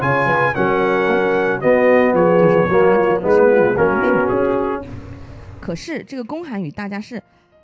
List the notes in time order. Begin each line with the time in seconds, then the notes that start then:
0.00 C#3 F4 C#5 G#5
0.26 B4
0.54 F#3 C#4 A#4 F#5
1.60 B3 F#4 D#5
2.13 F3 G#4 C#5
2.68 F#3 A#3 F#4
2.94 F4
3.21 G#3 B3 D#4 B4
3.51 F4
3.74 A#3 C#4 F#4 A#4
4.03 B3
4.28 C#4 G#4